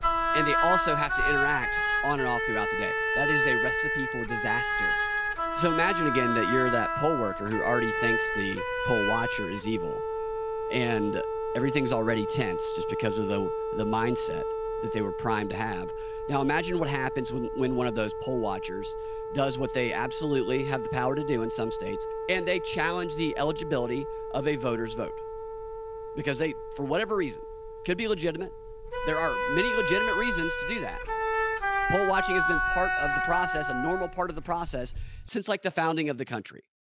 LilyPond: \new Staff \with { instrumentName = "oboe" } { \time 4/4 \tempo 4 = 56 e'4 fis'8 gis'8 a'2 | gis'4 e'2 a'4 | b'4 a'2.~ | a'1~ |
a'1~ | a'1~ | a'2. b'4~ | b'4 a'8 g'8 fis'2 | }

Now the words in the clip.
And they also have to interact on and off throughout the day. That is a recipe for disaster. So imagine again that you're that poll worker who already thinks the poll watcher is evil and everything's already tense just because of the the mindset that they were primed to have. Now, imagine what happens when, when one of those poll watchers does what they absolutely have the power to do in some states, and they challenge the eligibility of a voter's vote because they, for whatever reason, could be legitimate. There are many legitimate reasons to do that. Poll watching has been part of the process, a normal part of the process since like the founding of the country.